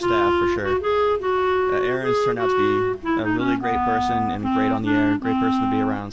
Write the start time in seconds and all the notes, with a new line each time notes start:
0.01 F4
0.61 F#4
0.80 G#4
1.19 F#4
2.01 G#4
2.36 F#4
3.02 E4
3.22 D#4
3.38 C#4
3.59 B3
4.40 C4
4.83 D4
5.19 C4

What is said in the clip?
staff for sure. Uh, Aaron's turned out to be a really great person and great on the air, great person to be around.